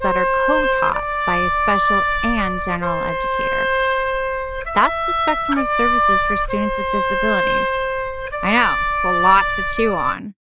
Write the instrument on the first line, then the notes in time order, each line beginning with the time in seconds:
oboe
0.00 C5
0.92 D5
2.81 C5
4.65 E5
5.56 D5
6.48 C5
8.31 D5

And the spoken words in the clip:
that are co taught by a special and general educator. That's the spectrum of services for students with disabilities. I know, it's a lot to chew on.